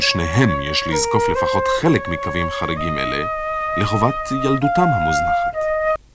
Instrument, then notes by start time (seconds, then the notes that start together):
flute
0.00 C#5
0.91 A#4
1.34 C5
1.83 C#5
2.75 D#5
4.60 F5
5.53 D#5